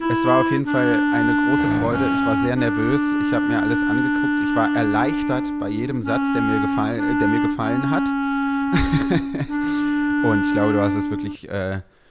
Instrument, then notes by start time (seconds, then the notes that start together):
clarinet
0.00 E4
0.63 D4
1.89 C#4
2.53 D4
6.02 C#4
6.94 D4
7.56 C#4
9.47 D4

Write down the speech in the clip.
es war auf jeden Fall eine große Freude. Ich war sehr nervös. Ich habe mir alles angeguckt. Ich war erleichtert bei jedem Satz, der mir, gefall, der mir gefallen hat. Und ich glaube, du hast es wirklich, äh,